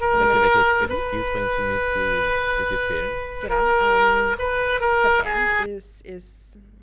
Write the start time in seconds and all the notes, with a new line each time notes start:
0.00 A#4
0.89 B4
3.49 A#4
4.38 B4
4.80 A#4
5.25 G#4